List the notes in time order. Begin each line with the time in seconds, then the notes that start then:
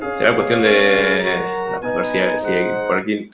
0.00 C#4 G#4 C#5 F5
0.29 B3
0.60 A#3 C#4
0.93 G#3 B4
1.18 F#3 F#4 A#4 A#5
1.81 B3 D#4 B4 G#5
2.41 G#3 C5 F#5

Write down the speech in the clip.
Será cuestión de, a ver si, si por aquí...